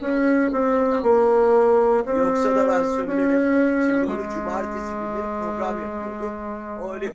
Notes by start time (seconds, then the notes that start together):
0.00 C#4
0.52 C4
1.02 A#3
2.05 C4
3.06 C#4
4.07 G#3